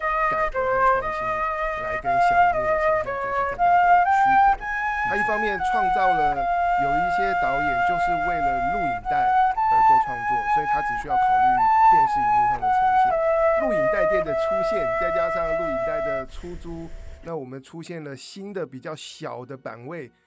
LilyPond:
\new Staff \with { instrumentName = "flute" } { \time 4/4 \tempo 4 = 118 dis''4 c''4 dis''2 | f''4 dis''4 cis''4 f''4 | g''4 gis''2 fis''4~ | fis''8 f''2.~ f''8~ |
f''4.~ f''16 fis''4 a''4 gis''16~ | gis''4.~ gis''16 fis''4 a''4 gis''16~ | gis''8. fis''4 e''4 dis''4~ dis''16 | e''1 | }